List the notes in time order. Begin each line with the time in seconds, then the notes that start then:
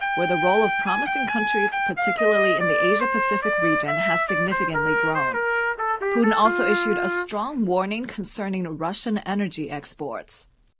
0.00 G5
0.86 G#5
1.06 G5
1.28 G#5
1.71 G5
1.96 F5
2.17 D#5
2.59 D5
3.00 C5
3.41 D5
3.86 E5
4.27 D5
4.50 C5
4.73 A#4
5.14 C5
5.33 A#4
5.78 A4
6.01 G4
6.22 A4
6.44 F4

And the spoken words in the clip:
where the role of promising countries, particularly in the Asia Pacific region, has significantly grown. Putin also issued a strong warning concerning Russian energy exports.